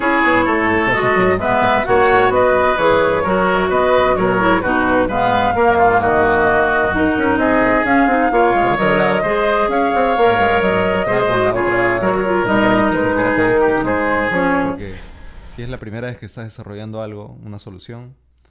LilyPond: <<
  \new Staff \with { instrumentName = "flute" } { \time 4/4 \tempo 4 = 130 cis''2 dis''4 e''4 | fis''4 dis''4 cis''2 | dis''4 cis''4 b'4 f''4~ | f''4 dis''2 ais'4 |
dis''4 f''2 dis''4~ | dis''4 f''2 dis''4~ | dis''4 cis''2 dis''4 | b'4 ais'4 c''4 cis''4 | }
  \new Staff \with { instrumentName = "oboe" } { \time 4/4 gis'4 a'2 b'4 | cis''4 b'2 ais'4 | b'4 ais'4 fis'4 b'4 | ais'8 f'8 fis'2. |
gis'2 cis''2 | c''4 cis''2. | c''4 gis'4 ais'2~ | ais'8 gis'4 g'8 gis'2 | }
  \new Staff \with { instrumentName = "clarinet" } { \time 4/4 e'2 fis'4 b4 | fis'2 gis'4 fis'4~ | fis'4. e'8 dis'4 b4 | ais2. dis'4~ |
dis'4 cis'8 dis'8 f'4 ais'4 | gis'2 ais'2 | gis'8 fis'8 f'4 fis'8 f'8 dis'4~ | dis'2. cis'4 | }
  \new Staff \with { instrumentName = "bassoon" } { \time 4/4 cis'8 b8 a4 gis8 fis8 gis4 | ais4 b4 e4 fis4 | b4 fis4 b,4 gis4 | ais4 dis2 dis'8 cis'8 |
c'4 cis'8 c'8 ais8 gis8 fis4 | gis4 cis'8 c'8 ais8 gis8 fis4 | gis4 cis4 fis4 g4 | gis4 dis4 gis4 f4 | }
>>